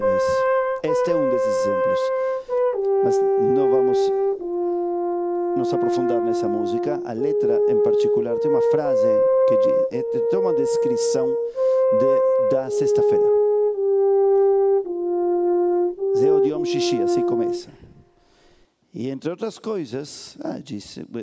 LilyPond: \new Staff \with { instrumentName = "horn" } { \time 4/4 \tempo 4 = 109 c''4. b'8 c''2~ | c''8 b'8 g'2. | f'1~ | f'4 gis'2 ais'4 |
c''2 ais'2~ | ais'4 c''2 gis'4~ | gis'4 g'2 f'4~ | f'4 g'4 f'2 | }